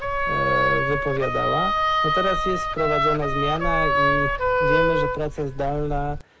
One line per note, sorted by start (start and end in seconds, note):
0.00 1.20 C#5
1.20 2.77 D#5
2.77 3.17 E5
3.21 3.59 D#5
3.59 4.39 C#5
4.39 5.19 B4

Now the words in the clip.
e, wypowiadała. No teraz jest wprowadzona zmiana i wiemy, że praca zdalna